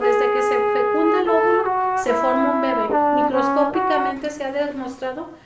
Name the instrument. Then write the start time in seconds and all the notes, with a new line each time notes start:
trombone
0.00 G#4
1.26 A4
1.64 F#4
2.07 E4
2.91 D4
3.32 C#4
3.74 F#4